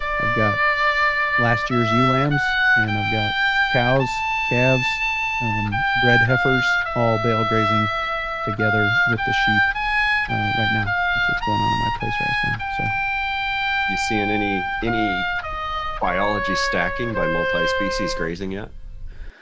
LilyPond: \new Staff \with { instrumentName = "oboe" } { \time 4/4 \tempo 4 = 105 d''2. e''4 | fis''4 g''2 a''4~ | a''2 g''4 f''4 | e''2. f''4 |
g''4 gis''4 g''4 f''4 | ais''4 gis''4 g''2~ | g''2 f''4 dis''4 | cis''2 c''2 | }